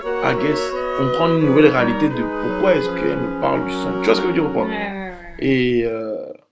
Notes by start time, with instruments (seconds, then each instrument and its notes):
0.00 bassoon A#3, clarinet F#4, violin C#5, oboe F#5
0.36 oboe E5
0.69 bassoon B3, oboe D#5
1.06 violin B4
1.39 bassoon F3, clarinet G#4, oboe C#5
1.75 bassoon G3, clarinet D#4, violin A#4
2.09 bassoon G#3, violin G#4, oboe B4
2.46 bassoon F#3
2.81 bassoon F3, clarinet C#4
3.49 bassoon F#3, violin F#4, oboe A#4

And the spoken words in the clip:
I guess comprendre une nouvelle réalité de pourquoi est-ce qu'elle me parle du son tu vois ce que je veux dire ou Ouais, pas ouais, ouais. et euh,